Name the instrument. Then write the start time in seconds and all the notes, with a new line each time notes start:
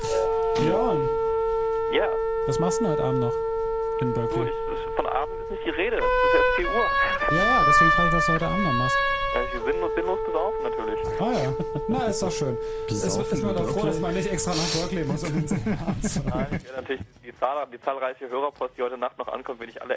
oboe
0.00 A4
5.99 B4
6.63 C#5
7.18 D5
8.41 C#5
9.60 A4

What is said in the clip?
Björn, Ja, was machst du denn heute Abend noch in du, Berkeley? ich, das, von Abend ist nicht die Rede. Es ist erst 4 Uhr. Ja, ja, deswegen frage ich, was du heute Abend noch machst. Ja, ich sinnlos, sinnlos besaufen natürlich. Ah ja, na, ist doch schön. Ist, Besaufen ist man in doch froh, dass man nicht extra nach Berkeley muss, um den Sender anzuhören. Nein, natürlich die, Zahl, die zahlreiche Hörerpost, die heute Nacht noch ankommt, will ich alle